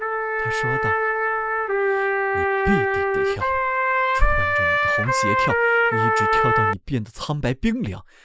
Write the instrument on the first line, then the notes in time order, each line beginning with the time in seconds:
trumpet
0.00 A4
1.68 G4
3.40 C5
4.20 D5
5.07 C5
5.49 A#4
5.91 A4